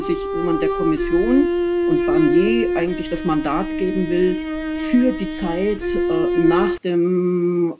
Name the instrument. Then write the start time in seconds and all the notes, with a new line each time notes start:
viola
0.00 G4
0.97 F4
2.87 D#4
5.80 F4